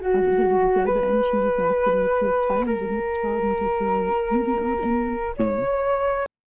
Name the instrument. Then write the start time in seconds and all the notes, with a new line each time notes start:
flute
0.00 F#4
0.85 B4
2.65 A#4
5.36 C#5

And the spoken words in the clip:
Also ist ja diese selbe Engine, die sie auch für die PS3 und so genutzt haben, diese UbiArt Engine. Mhm.